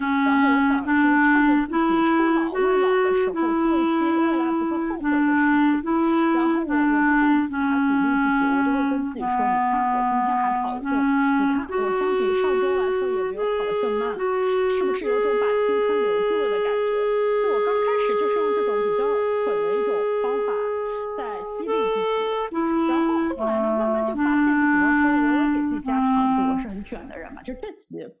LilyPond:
\new Staff \with { instrumentName = "clarinet" } { \time 4/4 \tempo 4 = 72 cis'4 d'4 e'4 fis'4 | e'2 d'4 e'4 | d'4 cis'2 b4~ | b4 cis'4 fis'2 |
gis'4 fis'4 gis'2~ | gis'1~ | gis'2 a'4 e'4 | a4 d'2 c'4 | }